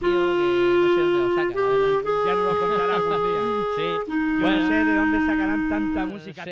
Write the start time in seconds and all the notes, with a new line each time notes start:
0.01 F4
1.53 G4
2.03 G#4
4.07 D#4